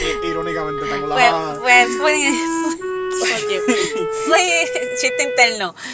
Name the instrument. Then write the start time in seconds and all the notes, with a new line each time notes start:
clarinet
0.02 G#4
1.69 F#4
2.21 E4
2.77 F#4
3.36 G#4
3.88 A4
4.47 B4